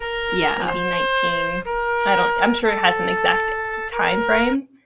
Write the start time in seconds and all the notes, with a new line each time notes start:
0.00 A#4
0.66 C5
1.65 A#4
2.63 A4
3.92 A#4